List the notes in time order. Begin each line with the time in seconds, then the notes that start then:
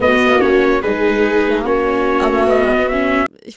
0.00 B3 F#4 D#5
0.39 A#3 C#4 C#5
0.82 G#3 D#4 G#4 B4
1.64 A#3 C#4 F#4 C#5
2.44 B3 D#5
2.88 C#4 E5